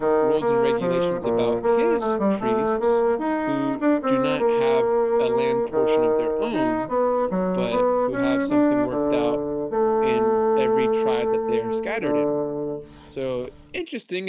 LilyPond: \new Staff \with { instrumentName = "bassoon" } { \time 4/4 \tempo 4 = 150 dis4 ais4 f4 ais,4 | ais4 a8 g8 a4 ais4 | dis'4. d'8 c'4 ais4~ | ais2~ ais16 dis4.~ dis16~ |
dis16 dis'4 b4 fis4 b8.~ | b16 cis'4 d'4 d4.~ d16~ | d16 a2.~ a8.~ | a2 d2 | }